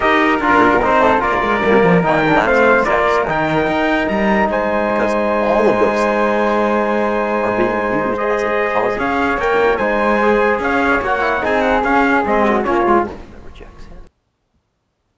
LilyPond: <<
  \new Staff \with { instrumentName = "trumpet" } { \time 4/4 \tempo 4 = 147 dis''4 ais'4 c''4 d''4~ | d''4 g''4 f''4 d''4 | g''2 ais''4 gis''4~ | gis''1~ |
gis''1 | dis''2 f''4 g''4 | gis''2 f''4 fis''4 | gis''8 fis''8 f''4 dis''4 cis''4 | }
  \new Staff \with { instrumentName = "flute" } { \time 4/4 ais'2~ ais'8 a'8 ais'4~ | ais'2 c''4 ais'4~ | ais'2. c''4~ | c''1~ |
c''1~ | c''2 cis''2 | c''2 cis''2 | gis'2~ gis'8 fis'8 f'4 | }
  \new Staff \with { instrumentName = "trombone" } { \time 4/4 g'4 f'4 dis'4 f'4 | ais4 dis'8 d'8 c'4 f'4 | dis'1~ | dis'1~ |
dis'1 | gis'2. ais'4 | dis'4 gis'2 fis'8 e'8 | dis'4 cis'4 c'4 cis'8 f'8 | }
  \new Staff \with { instrumentName = "cello" } { \time 4/4 dis'4 d'4 c'4 ais8 gis8 | g8 f8 dis4 a4 ais4 | dis4 dis'4 g4 gis4~ | gis1~ |
gis1~ | gis2 cis'4 ais4 | gis2 cis'4 ais4 | c'4 cis'4 gis4 ais8 gis8 | }
>>